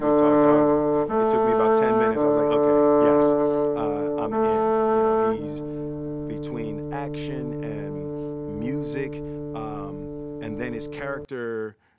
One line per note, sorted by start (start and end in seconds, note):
0.00 1.07 D3
1.08 2.14 A3
2.14 4.28 D3
4.30 5.35 A3
5.35 11.24 D3